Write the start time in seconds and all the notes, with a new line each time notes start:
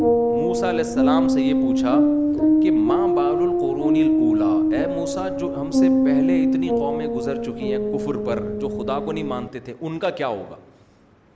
0.00 A#3
0.94 C4
1.89 D4
2.38 D#4
2.85 F4
3.80 D#4
4.76 C#4
5.71 C4
6.66 A#3
7.60 G#3